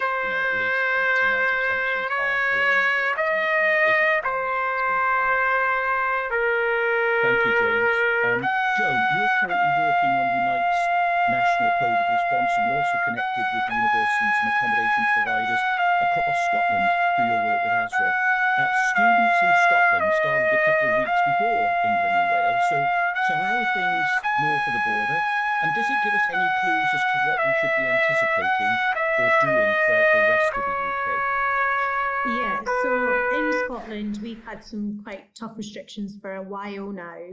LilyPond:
\new Staff \with { instrumentName = "trumpet" } { \time 4/4 \tempo 4 = 57 c''2 cis''4 dis''4 | c''2 ais'2 | fis''4 f''2.~ | f''8 fis''8 gis''4. fis''8 f''4~ |
f''4 fis''4 f''4 dis''4 | f''2 fis''4 gis''4~ | gis''4 fis''4 e''4 fis''8 e''8 | dis''4 cis''2 b'4 | }